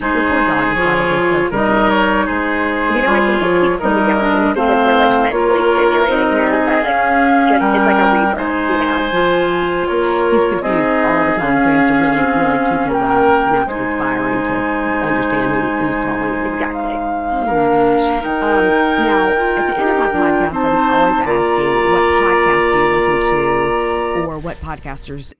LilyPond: <<
  \new Staff \with { instrumentName = "flute" } { \time 4/4 \tempo 4 = 79 c''4 cis''4 dis''8 cis''8 c''4~ | c''8 cis''8 dis''4 f''4 cis''4 | dis''4 f''4 g''4 gis''4~ | gis''4 cis''4 dis''4 f''4~ |
f''4 g''4 gis''2~ | gis''2 f''2 | g''2. a''4 | ais''1 | }
  \new Staff \with { instrumentName = "oboe" } { \time 4/4 gis'2 ais'4 gis'4~ | gis'4 ais'4 c''4 ais'4~ | ais'8 gis'4. ais'4 c''4~ | c''4 ais'4 gis'2~ |
gis'4 ais'4 c''2~ | c''2. ais'4~ | ais'2. c''4 | d''1 | }
  \new Staff \with { instrumentName = "clarinet" } { \time 4/4 dis'4 f'4 dis'2 | f'4 dis'8 d'8 c'4 f'4 | dis'4 cis'2 dis'4 | f'2 dis'4 cis'4~ |
cis'2 dis'2~ | dis'2. d'4 | dis'4. f'8 g'8 f'8 dis'4 | f'1 | }
  \new Staff \with { instrumentName = "bassoon" } { \time 4/4 gis4 f4 g4 gis4 | g8 f8 g4 a4 ais4 | c'4 cis'4 g4 gis4 | f4 ais4 c'4 cis'4 |
c'4 ais4 gis2~ | gis2. ais4 | dis2 dis'8 d'8 c'4 | ais1 | }
>>